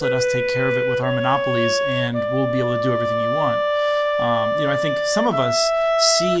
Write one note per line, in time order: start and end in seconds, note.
0.00 1.02 B4
1.02 2.09 C#5
2.13 5.30 D5
5.30 6.37 E5